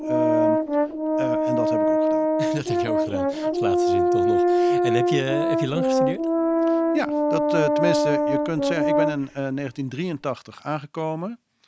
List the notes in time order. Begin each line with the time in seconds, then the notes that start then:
0.00 D#4
0.66 D4
0.89 D#4
2.66 F4
2.85 D#4
3.11 C#4
3.33 D#4
3.52 F4
5.26 E4
5.72 C4
6.15 E4
7.01 D4
8.56 C#4
8.75 D4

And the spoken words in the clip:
Ehm, uh, en dat heb ik ook gedaan. dat heb je ook gedaan, als laatste zin toch nog. En heb je, heb je lang gestudeerd? Ja, dat, uh, tenminste, je kunt zeggen, ik ben in uh, 1983 aangekomen